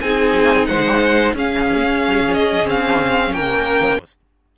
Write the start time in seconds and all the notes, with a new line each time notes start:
0.00 C4 D#4 G#4 G#5
0.66 G#3 C5 F#5
1.33 C#4 G#4 F5
2.34 D#5
2.64 C4 F5
3.32 A#3 A#4 G5